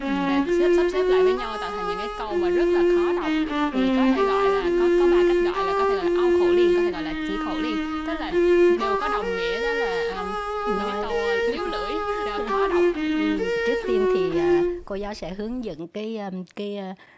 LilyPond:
\new Staff \with { instrumentName = "viola" } { \time 4/4 \tempo 4 = 130 cis'4 f'4 fis'4 gis'4~ | gis'4 f'2 dis'8 d'8 | c'4 g'4 f'2 | g'4 f'2 dis'4~ |
dis'2 f'4 g'8 gis'8 | ais'2 gis'2 | ais'4 gis'2 g'8 f'8 | dis'4 ais'4 fis'4 f'4 | }